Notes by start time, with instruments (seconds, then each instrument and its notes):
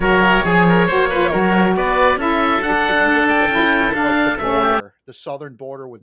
0.00 cello F#3, saxophone F#4, oboe A#4 C#5
0.44 cello F3, oboe G#4, saxophone G#4
0.68 oboe A#4
0.86 cello A#3, saxophone F#4, oboe C5
1.09 saxophone F4, oboe B4
1.31 cello F#3, saxophone F#4, oboe A#4
1.76 cello B3, oboe B4 D5
2.16 cello C#4, saxophone E4, oboe A4 E5
2.62 cello D4, saxophone D4, oboe F#5
3.28 oboe G5
3.48 cello C#4, saxophone E4
3.93 cello D4, saxophone D4, oboe F5
4.38 cello A3, saxophone C#4, oboe E5
4.61 oboe G4